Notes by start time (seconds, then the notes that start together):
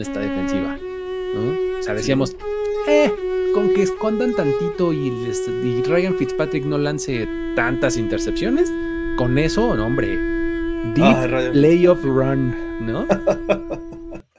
0.03 C#4
0.77 F#4
2.40 G#4
3.17 F#4
3.96 G#4
4.74 F#4
7.12 E4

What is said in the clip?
esta defensiva, ¿no? O sea, decíamos, eh, con que escondan tantito y, Ryan Fitzpatrick no lance tantas intercepciones, con eso, no, hombre, deep playoff run, ¿no?